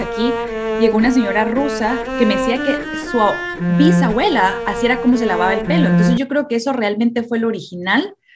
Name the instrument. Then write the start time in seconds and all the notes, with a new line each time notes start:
cello
0.00 A#3
0.48 A3
1.04 A#3
1.58 A3
1.83 A#3
2.05 C4
2.56 D4
2.83 D#4
3.06 F4
3.59 F3
4.12 A#3
5.13 A3
5.66 F3